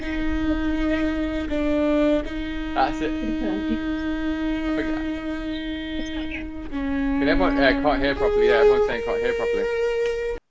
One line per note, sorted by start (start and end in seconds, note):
0.00 1.48 D#4
1.49 2.23 D4
2.25 6.69 D#4
6.70 8.16 C#4
8.16 8.89 G#4
8.89 10.37 A#4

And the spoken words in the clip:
I had a call come through. That's it. Should have put on do not. I think. Just start again. Can everyone? Uh, can't hear properly. Yeah, everyone's saying can't hear properly.